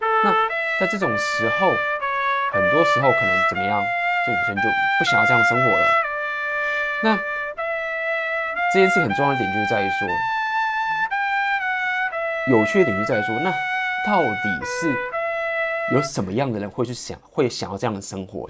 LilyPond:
\new Staff \with { instrumentName = "trumpet" } { \time 4/4 \tempo 4 = 119 a'4 e''4 d''2 | cis''4 d''4 e''4 f''4~ | f''4 g''4 f''4 e''4 | d''2. e''4~ |
e''4 f''4 g''2 | a''2 g''4 fis''4 | e''2 fis''2~ | fis''4 b'4 e''2 | }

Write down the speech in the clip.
那在这种时候，很多时候可能怎么样？这女生就不想要这样生活了。那这件事情很重要的点就是在于说，有趣点就在于说，那。到底是有什么样的人会去想，会想要这样的生活？